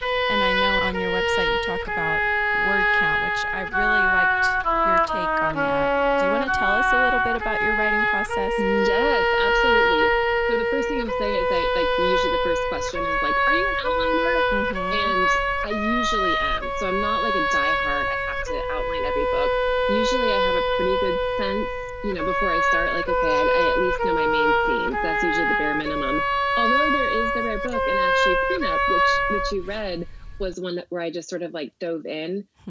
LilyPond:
\new Staff \with { instrumentName = "oboe" } { \time 4/4 \tempo 4 = 65 b'4 ais'4 gis'2 | fis'4 e'8 dis'8 cis'4 fis'4 | gis'4 ais'2. | b'2 cis''4 b'4 |
cis''4 dis''4 cis''2 | b'1 | cis''4 b'4 ais'4 gis'4 | cis''2 c''4 cis''4 | }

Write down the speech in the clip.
And I know on your website you talk about word count, which I really liked your take on that. Do you want to tell us a little bit about your writing process? Yes, absolutely. So the first thing I will say is I like usually the first question is like, are you an outliner? Mm-hmm. And I usually am. So I'm not like a diehard. I have to outline every book. Usually I have a pretty good sense, you know, before I start, like, okay, I, I at least know my main scenes. That's usually the bare minimum. Although there is the rare book and actually prenup, which which you read, was one that where I just sort of like dove in Hmm.